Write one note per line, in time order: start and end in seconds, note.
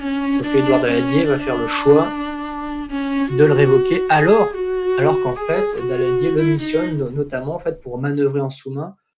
0.00 0.41 C#4
0.43 0.84 D4
0.85 1.25 C#4
1.25 2.89 D4
2.89 3.28 C#4
3.28 4.10 F#4
4.14 4.53 G#4
4.53 5.36 F#4
5.36 5.77 G#4
5.78 6.38 F#4
6.38 6.58 E4
6.58 7.00 D#4